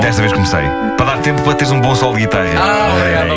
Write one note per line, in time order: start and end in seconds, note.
0.00 0.57 B3
0.00 0.55 D4
0.00 1.13 B4
0.00 1.10 G5
0.55 1.11 C#4
0.55 1.09 E4
1.10 2.20 D4
1.10 1.64 F#4
1.10 1.65 A4
1.10 2.18 F#5
1.65 2.18 G4
1.65 2.20 B4
2.18 3.27 C#4
2.18 3.27 A4
2.18 3.27 C#5
2.18 3.27 E5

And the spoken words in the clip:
Desta vez comecei. Para dar tempo para teres um bom solo de guitarra. Ah, obrigado, É isso.